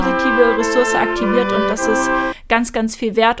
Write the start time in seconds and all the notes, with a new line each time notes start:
0.00 C4 E4 G4 C5
0.32 B3
0.57 A3 A4
0.90 F4
1.15 G3 D5
1.21 B4
1.46 G4
1.76 C3 E4 G4 C5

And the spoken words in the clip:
positive Ressource aktiviert und das ist ganz, ganz viel wert.